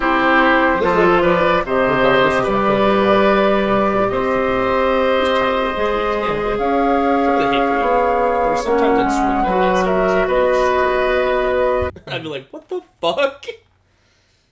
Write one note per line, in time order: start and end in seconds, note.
0.00 0.81 C4
0.00 0.79 E4
0.00 0.82 G4
0.00 1.23 C5
0.81 1.64 F3
0.81 1.63 F4
0.81 1.22 A4
1.22 1.63 B4
1.22 1.64 D5
1.64 2.46 C3
1.64 5.76 G4
1.64 2.43 C5
1.64 2.45 D#5
2.43 4.10 G3
2.43 4.07 B4
2.43 4.09 D5
4.09 5.74 C4
4.09 6.58 C5
4.09 6.56 D#5
5.76 6.58 G#3
5.76 8.63 G#4
6.58 7.81 C#4
6.58 9.43 C#5
6.58 8.63 F5
7.81 8.63 B3
8.64 9.03 A#3
8.64 9.47 C#4
8.64 9.86 F#5
9.03 9.44 G#3
9.43 10.27 F#3
9.43 11.90 F#4
9.43 9.84 B4
9.85 10.26 A#4
9.85 10.27 E5
10.27 11.90 B3
10.27 11.90 B4
10.27 11.90 D#5